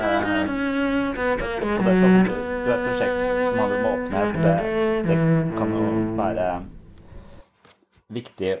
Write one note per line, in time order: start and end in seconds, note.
0.00 0.23 E4
0.23 0.46 D#4
0.46 1.15 C#4
1.16 1.38 B3
1.40 1.62 A#3
1.62 1.79 G#3
1.79 2.25 F#3
2.27 4.11 B3
4.11 4.34 G#3
4.35 4.58 E3
4.58 5.04 A3
5.04 5.49 E3
5.49 6.41 A2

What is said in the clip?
eh, på, på, dette? Altså, du, du, har et prosjekt som handler om åpenhet, og det, det kan jo være viktig